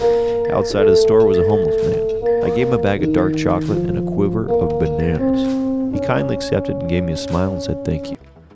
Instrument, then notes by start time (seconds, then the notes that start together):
tuba
0.00 A#3
0.76 A3
2.21 A#3
2.97 D#3
3.68 F3
4.47 A#3
5.18 C4
5.93 C#4